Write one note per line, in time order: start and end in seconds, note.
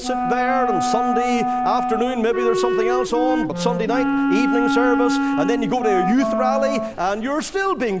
0.00 2.29 B3
2.29 3.06 F#4
3.09 3.46 D#4
3.46 3.85 F3
3.86 5.77 C#4
5.77 6.15 B3
6.15 6.92 A3